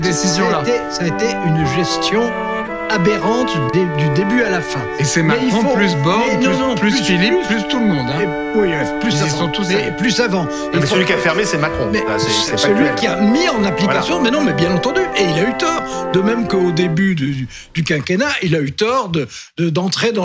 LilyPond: <<
  \new Staff \with { instrumentName = "trumpet" } { \time 4/4 \tempo 4 = 113 a'2 b'4 cis''4 | d''4 e''4 cis''4 d''4~ | d''2 e''2~ | e''4 fis''2.~ |
fis''2.~ fis''8 d''8~ | d''2~ d''8 c''4 d''8~ | d''8 e''2 d''4. | e''8 d''8 e''4 a'4 g'4 | }
  \new Staff \with { instrumentName = "flute" } { \time 4/4 fis'2 g'2 | a'4 b'4 a'2~ | a'1~ | a'1~ |
a'1~ | a'8 b'2 a'4 g'8~ | g'4. a'4. g'4~ | g'2~ g'8 f'4 e'8 | }
  \new Staff \with { instrumentName = "cello" } { \time 4/4 d'2. e'4 | a4 e'2 fis'4~ | fis'2 cis'2~ | cis'4 d'2.~ |
d'2.~ d'8 fis'8~ | fis'4. e'2 d'8~ | d'8 c'2~ c'8 b4 | c'1 | }
  \new Staff \with { instrumentName = "bassoon" } { \time 4/4 d2 g4 fis8 e8 | fis4 gis4 a4 d4~ | d2 a2~ | a4 d'2 d4~ |
d2.~ d8 d'8~ | d'8 b4 gis4 a4 b8~ | b8 c'8 b8 a8 g8 f8 g8 f8 | e8 d8 c4 f4 c4 | }
>>